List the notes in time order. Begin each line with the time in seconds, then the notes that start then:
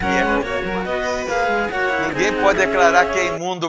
0.00 F#3 C#4 A#4 F#5
0.20 G#3 B4
0.40 A#3 F#4 C#5
0.64 F#3 A#4
0.85 B3 B4 D#5
1.26 A#3 G#4 F5
1.47 G#3
1.70 A#3 F#4 C#5 F#5
1.89 E4
2.12 C4 D#4 G#4 G#5
2.35 F#5
2.54 C#4 E5